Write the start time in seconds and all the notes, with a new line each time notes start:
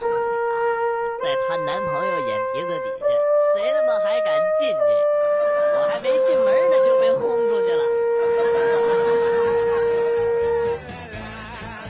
0.01 A#4
1.19 C5
3.01 D5
3.59 D#5
4.79 D5
6.03 C5
7.19 A#4